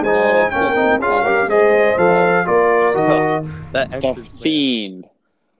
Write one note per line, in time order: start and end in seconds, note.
0.00 0.49 G#3
0.00 0.51 D#4
0.00 0.51 C5
0.00 0.50 G#5
0.50 0.75 A#3
0.50 0.75 C#4
0.50 1.01 A#4
0.50 0.99 G5
0.75 0.99 C4
0.75 1.00 D#4
0.99 1.46 C#4
0.99 1.24 F4
0.99 1.22 G#4
0.99 1.49 F5
1.22 1.49 G4
1.22 1.47 A#4
1.46 1.95 G#3
1.46 1.98 G#4
1.46 2.47 C5
1.46 1.98 D#5
1.97 2.46 F3
1.97 2.45 A4
1.97 2.46 F5
2.45 2.94 A#3
2.45 2.93 F4
2.45 3.45 A#4
2.45 2.95 D5
2.93 3.43 D#3
2.93 3.42 F#4
2.93 3.44 D#5